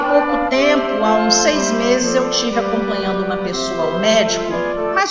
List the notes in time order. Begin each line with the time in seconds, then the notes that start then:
0.00 B3 D4 D5 G5
0.27 F5
0.49 C4 G4 C5 E5
0.98 A3 F4 F5
1.49 G3 G4 E5
1.99 F3 A4 D5
2.50 G3 G4 B4
3.50 C4 C5 E5
3.75 B3
4.02 A3
4.27 F4
4.48 B3 G#4 D5
4.75 A3 A4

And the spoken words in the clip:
pouco tempo, há uns seis meses, eu tive acompanhando uma pessoa ao médico, mais